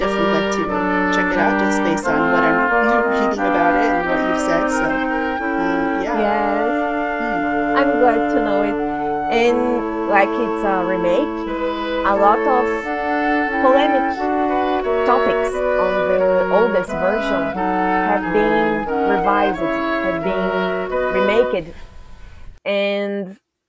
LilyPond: <<
  \new Staff \with { instrumentName = "flute" } { \time 4/4 \tempo 4 = 89 d''2 ais'4 c''4 | d''8 dis''8 f''4 dis''8 d''8 g''4~ | g''4 f''2.~ | f''4 fis''4 cis''2~ |
cis''4 b'4 cis''4 fis''4 | g''4 fis''4 e''4 d''4 | cis''4 e''4 fis''4 gis''4 | fis''4 e''2 dis''4 | }
  \new Staff \with { instrumentName = "oboe" } { \time 4/4 ais'4 a'4 g'4 f'4~ | f'4 g'2 ais'16 c''16 ais'8 | a'1~ | a'1~ |
a'4 b'4 a'2~ | a'4. b'8 cis''4 b'4 | ais'4 b'4 a'4 gis'4 | ais'8 c''8 cis''4 ais'4 b'4 | }
  \new Staff \with { instrumentName = "clarinet" } { \time 4/4 g'4 d'2 c'4 | ais8 c'8 d'4 dis'2 | e'4 d'2.~ | d'2 e'2~ |
e'2. d'4 | e'4 fis'2.~ | fis'4 b8 cis'8 dis'2 | cis'8 dis'8 e'4 fis'2 | }
  \new Staff \with { instrumentName = "bassoon" } { \time 4/4 g4 fis4 g4 a4 | ais4 b4 c'2 | cis'4 d'2 d4~ | d2 a2~ |
a4 gis4 a4 d'4 | cis'4 d'4 ais4 b4 | fis4 gis4 fis4 e4 | dis4 cis4 fis4 b4 | }
>>